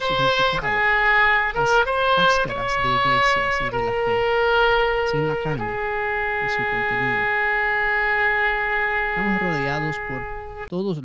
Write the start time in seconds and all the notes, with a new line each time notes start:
0.00 C5
0.62 G#4
1.54 A#4
1.85 C5
2.48 C#5
3.72 A#4
5.58 G#4